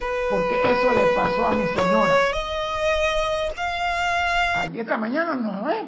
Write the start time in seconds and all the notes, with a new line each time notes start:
0.00 B4
1.75 C#5
2.32 D#5
3.56 F5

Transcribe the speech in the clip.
Porque eso le pasó a mi señora. Ayer esta mañana no,